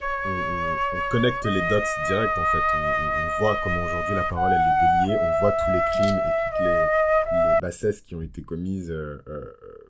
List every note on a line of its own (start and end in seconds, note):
0.00 1.43 C#5
1.43 4.32 D#5
4.34 5.06 F#5
5.07 6.51 E5
6.51 7.24 D#5
7.25 7.60 E5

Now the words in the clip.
on, connecte les dots direct en fait. On, voit comment aujourd'hui la parole elle est déliée, on voit tous les crimes et toutes les, les bassesses qui ont été commises, euh, euh,